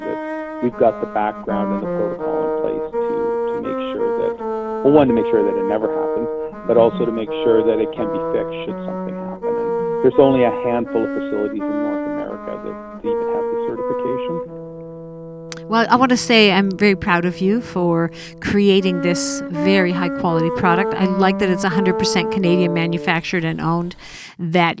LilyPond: \new Staff \with { instrumentName = "bassoon" } { \time 4/4 \tempo 4 = 83 dis'4 gis4 g8 f8 dis4 | ais4 c'8 ais8 a4 ais4 | dis4 gis4 dis4 e4 | fis4 ais4 b4 cis'4 |
d'4 gis4 ais4 b4 | e1~ | e2 cis'4 d'8 cis'8 | b8 a8 g4 a4 d4 | }